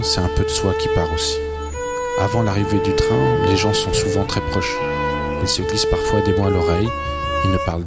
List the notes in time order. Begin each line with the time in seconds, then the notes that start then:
0.00 A4
1.73 B4
2.56 A4
4.28 B4
5.60 A4
6.43 G#4
6.85 C#5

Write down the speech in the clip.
c'est un peu de soi qui part aussi. Avant l'arrivée du train, les gens sont souvent très proches. Ils se glissent parfois des mots à l'oreille, ils ne parlent